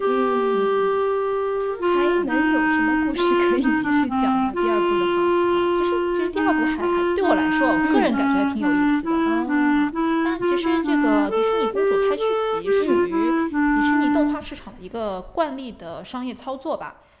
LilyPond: \new Staff \with { instrumentName = "clarinet" } { \time 4/4 \tempo 4 = 133 g'1 | f'4 dis'2 f'4 | dis'8 d'8 c'4 f'2~ | f'2 dis'4 f'4 |
dis'2 cis'4 d'4 | e'4 d'4 e'4 f'8 e'8 | d'4 a'4 g'4 a'4 | g'8 f'8 e'4 d'2 | }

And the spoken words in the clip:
嗯嗯嗯。它还能有什么故事可以继续讲吗？第二部的话啊，其实其实第二部还还对我来说，我个人感觉还挺有意思的。哦，嗯。但其实这个迪士尼公主拍续集属于迪士尼动画市场的一个惯例的商业操作吧。